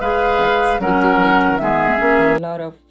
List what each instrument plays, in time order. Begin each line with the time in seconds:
0.00 bassoon G#3, clarinet G#4, oboe B4, flute F5
0.78 bassoon F#3, clarinet C#4, oboe A#4, flute F#5
1.57 bassoon G#3, clarinet B3, oboe G#4, flute E5
1.97 bassoon A#3, clarinet C#4